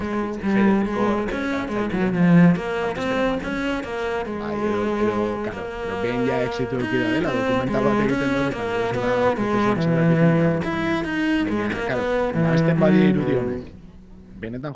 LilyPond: \new Staff \with { instrumentName = "cello" } { \time 4/4 \tempo 4 = 141 gis4 g4 gis4 cis'4 | gis8 fis8 f4 ais4 c'4 | cis'4 ais4 gis2~ | gis4 ais2. |
dis'4 c'4 gis4 cis'4 | ais4 b4 gis4 e4~ | e4 e'4 dis'4 gis8 ais8 | b4 e4 fis4 b,4 | }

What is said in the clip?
ez dakitze, GDF-ko e, garatzaileen e, aurkezpenen baten edo olako zozer. Bai, edo, edo, karo, edo behin ja exitu eduki da bela, dokumental bat egiten dozu, eta nahi dozula hor prozesuan zerbait ipini, ados, baina, baina, karo, nahazten badia irudi honek, benetan